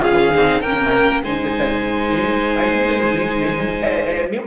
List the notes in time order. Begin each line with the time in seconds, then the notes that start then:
0.00 C#4 F4 G#4 F5
0.34 C4 D#4
0.61 A#3 C#4 A#4 G5
1.23 G#3 D#4 C5 G#5